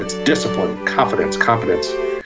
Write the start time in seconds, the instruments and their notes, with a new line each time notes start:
0.00 cello F#3, viola D4, violin A4 D5
0.75 cello G3, violin G4 B4
1.47 cello A3, violin A4 C5
1.53 viola F#4
1.86 violin G4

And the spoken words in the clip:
It's discipline, confidence, competence,